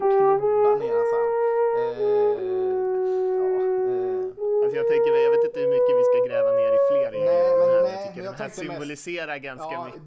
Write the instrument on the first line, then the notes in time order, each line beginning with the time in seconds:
horn
0.00 G4
0.39 G#4
0.80 A#4
1.96 G#4
2.37 F#4
4.37 G#4
4.72 A#4
5.53 B4
6.29 C#5
7.12 C5